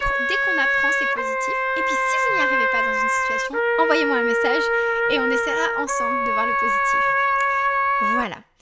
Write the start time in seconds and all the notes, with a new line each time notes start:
0.00 C#5
1.17 C5
3.53 A#4
5.87 C#5